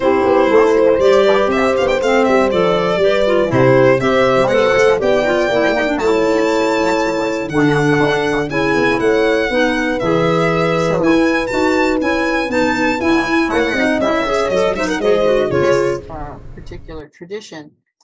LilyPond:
<<
  \new Staff \with { instrumentName = "violin" } { \time 4/4 \tempo 4 = 120 c''2 d''4 e''8 f''16 g''16 | f''8 e''8 d''2 c''4 | e''4 fis''4 g''2 | a''2. fis''4~ |
fis''4 gis''4 fis''2 | e''2 gis''4 a''4 | gis''4 a''4 gis''4 fis''4 | e''4 dis''8 e''16 fis''16 dis''4 cis''4 | }
  \new Staff \with { instrumentName = "horn" } { \time 4/4 g'4 a'8 c''4 b'8 c''4~ | c''2 b'4 g'4 | c''2 d''2 | cis''2. a'4~ |
a'4 gis'4 cis''4 b'4~ | b'1~ | b'2. cis''8 dis''8~ | dis''8 cis''4 c''16 ais'16 c''4 gis'4 | }
  \new Staff \with { instrumentName = "clarinet" } { \time 4/4 e'2 g'2 | c'4 a'4 g'8 f'8 e'4 | g'4 a'4 g'8 f'8 e'8 dis'16 d'16 | e'2. d'4~ |
d'4 e'2 dis'4 | gis'2 e'4 fis'4 | e'4 dis'4 e'4. dis'8 | e'8 gis'8 a'8 dis'8 gis'8 fis'8 f'4 | }
  \new Staff \with { instrumentName = "tuba" } { \time 4/4 c'8 b8 a4 g4 c'8 b8 | a8 g8 f4 g4 c4 | c'4 b8 a8 b4 ais4 | a2. d4 |
d'4 cis'8 b8 a4 b4 | e2 e'4 dis'4 | cis'4 b4 e'4 ais8 c'8 | cis'4 fis4 gis4 cis4 | }
>>